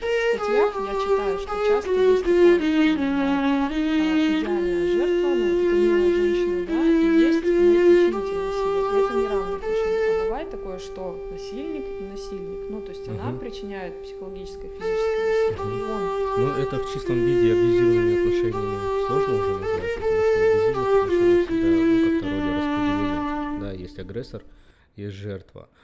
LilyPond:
\new Staff \with { instrumentName = "viola" } { \time 4/4 \tempo 4 = 81 ais'8 gis'8 g'4 gis'8 fis'8 f'8 dis'8 | cis'4 dis'4 f'2~ | f'4 e'4 f'4 g'4~ | g'4 a'4 g'2~ |
g'1 | a'4 g'2 f'4~ | f'4 g'4. a'16 ais'16 a'4 | g'8 f'8 e'4 d'2 | }